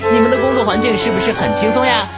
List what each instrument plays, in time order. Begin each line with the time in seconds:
0.00 tuba A3, trombone A4, horn C5, trumpet E5
0.34 trombone G4, horn B4
0.68 tuba D4, trombone F#4, horn A4, trumpet F#5
0.99 tuba C4, trombone E4
1.33 tuba B3, trombone D4, horn D5, trumpet G5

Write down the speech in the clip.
你们的工作环境是不是很轻松呀？